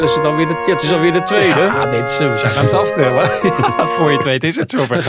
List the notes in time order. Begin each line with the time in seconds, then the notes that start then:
0.00 A#3 F4 A#4 C#5
0.84 F#3 F#4
1.27 C5 D#5
1.70 C#3 G#4 C#5 F5
2.55 G#3 C5 D#5
3.00 F#4
3.39 A#3 F4 A#4 C#5